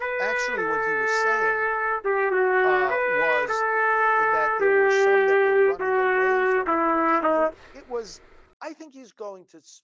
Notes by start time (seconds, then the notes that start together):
0.00 B4
0.57 A4
2.04 G4
2.31 F#4
2.89 B4
3.48 A4
4.60 G4
5.79 F#4
6.66 E4
7.22 D#4